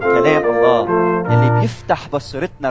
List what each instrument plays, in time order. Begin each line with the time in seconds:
0.00 tuba A3, trombone C4, horn F4, trumpet F5
0.25 trumpet D#5
0.41 tuba A#3, trombone A#3, trumpet D5
0.85 tuba F3, trombone A3, trumpet C5
1.24 tuba A#2, trombone D4, trumpet A#4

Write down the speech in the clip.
كلام الله يلي بيفتح بصيرتنا